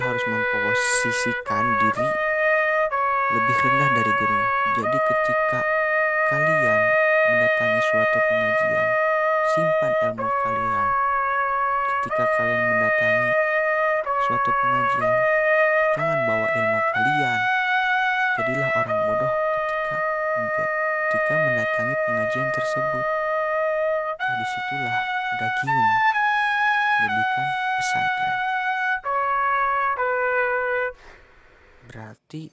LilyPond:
\new Staff \with { instrumentName = "trumpet" } { \time 4/4 \tempo 4 = 62 b'4. cis''8 dis''4 cis''4~ | cis''4 dis''2.~ | dis''2~ dis''8 cis''4.~ | cis''8 dis''2 cis''4 dis''8~ |
dis''8 e''4 fis''4. e''8 dis''8~ | dis''1~ | dis''4 fis''4. a''8 gis''4 | fis''2 cis''4 b'4 | }